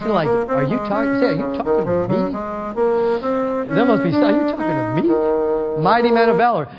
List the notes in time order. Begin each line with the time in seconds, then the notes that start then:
0.00 G#3
0.23 A#3
0.47 C4
0.68 G#3
0.91 C#4
1.37 C#3
1.64 D#3
1.84 F3
2.07 F#3
2.32 G#3
2.74 A#3
3.21 C4
3.67 C#4
4.10 D4
4.58 D#4
5.07 D#3
5.97 A#3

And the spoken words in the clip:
still like, Are you talking? Say, are you talking to me? That must be, are you talking to me? Mighty man of valor.